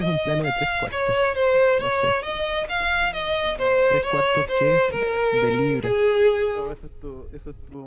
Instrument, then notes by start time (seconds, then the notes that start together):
violin
0.00 D#5
0.44 F5
0.91 C#5
1.35 C5
1.80 C#5
2.22 D#5
2.69 F5
3.13 D#5
3.58 C5
4.02 C#5
4.48 C5
4.91 A#4
5.82 G#4